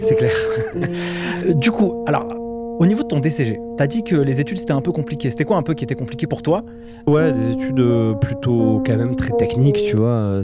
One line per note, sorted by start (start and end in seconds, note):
0.00 0.71 A3
0.74 1.45 F3
1.45 7.17 A#3
7.18 7.85 C4
7.85 8.56 C#4
8.58 9.29 C4
9.29 9.63 A#3
9.63 9.97 G#3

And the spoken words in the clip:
C'est clair. Euh, du coup, alors, au niveau de ton DCG, t'as dit que les études c'était un peu compliqué. C'était quoi un peu qui était compliqué pour toi? Ouais, des études euh, plutôt quand même très techniques, tu vois.